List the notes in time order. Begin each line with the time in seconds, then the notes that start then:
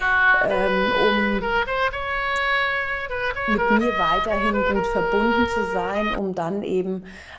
0.00 F#4
0.49 B4
1.41 A#4
1.66 C5
1.92 C#5
3.09 B4
3.35 C#5
3.57 A#4
3.80 D#5
4.29 C#5
4.53 B4
4.74 A#4
5.93 D#5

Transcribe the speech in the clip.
ähm, um mit mir weiterhin gut verbunden zu sein, um dann eben